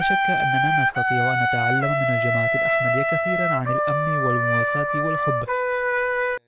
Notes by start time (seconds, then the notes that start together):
0.00 G5
0.94 F#5
1.81 E5
3.65 D5
5.47 B4